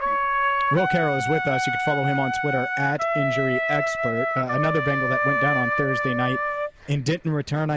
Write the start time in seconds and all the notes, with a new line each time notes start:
0.00 C#5
0.76 F#5
2.98 E5
4.48 D5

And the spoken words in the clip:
season. Will Carroll is with us. You can follow him on Twitter at Injury Expert. Uh, another Bengal that went down on Thursday night and didn't return. I